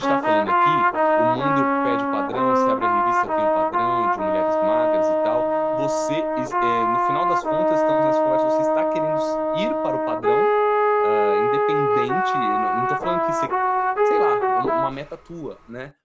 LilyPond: \new Staff \with { instrumentName = "trombone" } { \time 4/4 \tempo 4 = 129 cis'8 dis'8 f'4 dis'4 cis'4~ | cis'4 c'4 f'4 dis'4 | f'4 dis'2.~ | dis'2 f'2 |
dis'1~ | dis'2 gis'2~ | gis'2 fis'2 | e'4 fis'4 gis'4 fis'8 e'8 | }